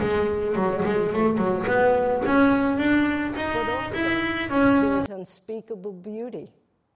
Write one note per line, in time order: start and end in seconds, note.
0.00 0.55 G#3
0.55 0.83 F#3
0.85 1.12 G#3
1.12 1.37 A3
1.37 1.65 F#3
1.66 2.23 B3
2.26 2.77 C#4
2.77 3.33 D4
3.36 3.92 D#4
3.93 4.49 E4
4.49 5.05 C#4